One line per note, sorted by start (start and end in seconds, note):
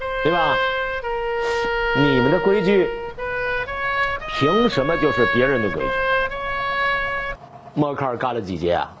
0.00 1.02 C5
1.02 3.13 A#4
3.17 3.66 B4
3.66 4.19 C#5
4.20 4.71 D#5
4.71 5.76 C#5
5.79 6.29 C5
6.29 7.35 C#5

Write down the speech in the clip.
对吧？你们的规矩凭什么就是别人的规矩？默克尔干了几届啊？